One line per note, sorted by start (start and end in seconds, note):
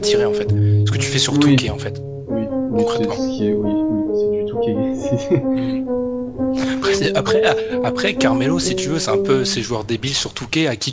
0.00 0.45 G#3
0.46 0.90 G#2
0.90 2.27 C#3
2.29 2.49 C#4
2.49 2.72 C4
2.72 3.16 A#3
3.16 3.38 C4
3.38 3.61 G#3
3.63 4.06 D#4
4.06 4.52 G#3
4.54 4.74 A#3
4.74 4.97 C4
5.00 5.41 C#4
5.41 5.86 C4
5.86 6.31 B3
6.37 6.82 C4
6.82 7.26 G3
7.26 7.70 A3
7.70 8.15 B3
8.16 8.61 C4
8.64 9.08 F#3
9.08 9.53 G3